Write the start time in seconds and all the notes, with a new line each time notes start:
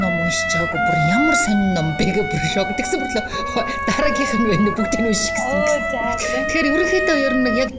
0.00 E5
0.74 F5
1.46 F#5
3.31 C#5
4.77 E5
6.21 D#5